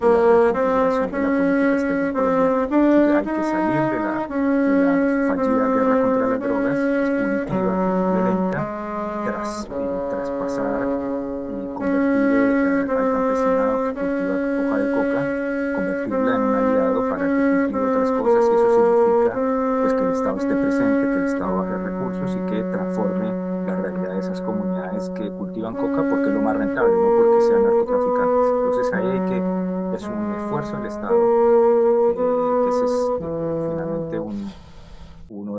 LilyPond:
\new Staff \with { instrumentName = "bassoon" } { \time 4/4 \tempo 4 = 56 ais8 c'8 cis'4 c'8 d'8 dis'4 | cis'4 c'4 cis'4 fis4 | gis4 cis2 cis'4 | c'4 cis'2 c'4 |
cis'8 c'8 ais4 c'4 cis'4 | fis1 | cis'4 ais4 b4 fis4 | gis4 ais4 b4 e4 | }